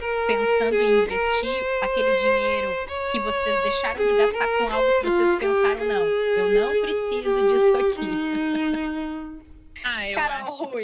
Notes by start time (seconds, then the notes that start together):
0.00 A#4
0.71 G#4
1.09 A#4
1.42 C5
2.88 C#5
3.97 G#4
4.33 A#4
4.72 C5
5.03 F4
5.41 G4
5.79 G#4
7.23 G4
7.95 D#4